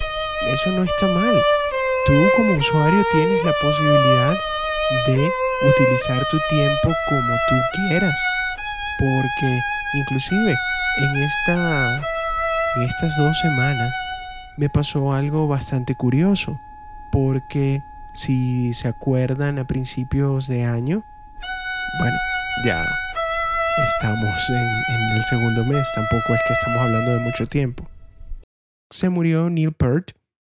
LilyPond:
\new Staff \with { instrumentName = "violin" } { \time 4/4 \tempo 4 = 70 dis''4 d''4 c''4 ais'4 | d''4 dis''4 c''4 dis''4 | e''4 fis''4 gis''2 | fis''4 gis''8 fis''8 e''4 fis''4~ |
fis''4 gis''2.~ | gis''1~ | gis''4 fis''2 e''4 | fis''2 e''2 | }